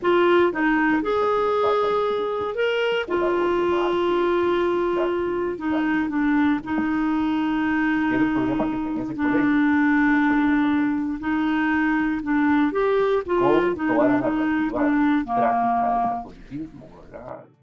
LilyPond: \new Staff \with { instrumentName = "clarinet" } { \time 4/4 \tempo 4 = 118 f'4 dis'4 gis'2~ | gis'4 ais'4 f'2~ | f'2. dis'4 | d'4 dis'2.~ |
dis'2 d'2~ | d'2 dis'2 | d'4 g'4 f'4 dis'8 d'8 | dis'4 d'4 ais2 | }